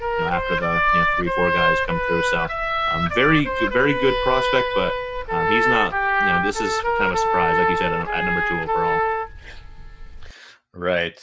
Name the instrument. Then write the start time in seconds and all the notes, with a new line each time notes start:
oboe
0.00 A#4
0.32 C5
0.61 D5
1.26 C5
1.87 B4
2.48 E5
3.10 D5
3.44 C5
3.70 B4
5.27 A4
5.90 G4
6.54 A4
6.83 A#4
7.13 A4
8.05 G#4
8.66 A4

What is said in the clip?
You know, after the you know three four guys come through. So um, very very good prospect, but um, he's not. You know, this is kind of a surprise, like you said, at number two overall. Right.